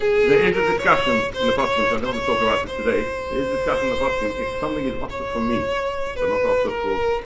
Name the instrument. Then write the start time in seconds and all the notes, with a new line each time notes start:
violin
0.00 G#4
0.52 A#4
0.78 C#5
1.34 C5
1.58 C#5
2.04 C5
2.12 C#5
2.66 C5
5.09 C#5
6.16 B4
6.68 A#4